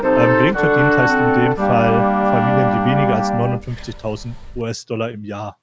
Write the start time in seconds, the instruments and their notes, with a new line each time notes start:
0.00 bassoon C3, clarinet D#4, oboe A4, flute C5
0.52 bassoon D3, clarinet D4, oboe F#4, flute A4
1.03 clarinet C4
1.56 bassoon G3, clarinet A#3, oboe D4, flute G4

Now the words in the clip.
Ähm, gering verdient heißt in dem Fall Familien, die weniger als 59.000 US-Dollar im Jahr